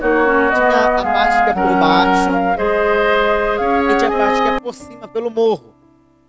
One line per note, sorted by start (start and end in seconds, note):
0.00 0.52 A#3
0.00 0.25 D#4
0.00 1.03 F#4
0.00 0.50 C#5
0.25 0.50 C#4
0.50 1.03 B3
0.50 1.54 B3
0.50 1.01 D#5
1.02 1.54 G#3
1.02 1.55 G#4
1.02 1.53 F5
1.53 2.56 F#3
1.53 2.55 C#4
1.53 2.57 A#4
1.53 2.30 F#5
2.32 2.56 F5
2.55 3.59 G#3
2.55 4.59 G#4
2.55 3.60 C5
2.55 3.57 D#5
3.57 4.10 C#4
3.57 4.09 C#5
3.57 3.82 F5
3.85 4.07 F#5
4.07 4.59 C4
4.07 4.59 D#5
4.07 4.59 G#5